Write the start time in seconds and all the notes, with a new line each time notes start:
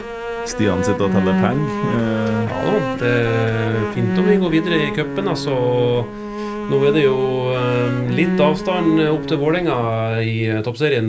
0.00 A#3
0.50 B3
1.01 F#3
1.50 G#3
1.99 A#3
2.50 C4
2.99 C#4
3.23 C4
3.48 A#3
3.71 G#3
3.94 F#3
4.51 G#3
4.97 C#3
5.94 G#3
7.54 C#4
8.09 F#3
8.56 G#3
9.08 C#3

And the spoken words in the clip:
Stian sitter og teller penger. Eh, Ja da, det er fint om vi går videre i cupen. Altså, nå er det jo eh, litt avstand opp til Vålerenga i eh, toppserien.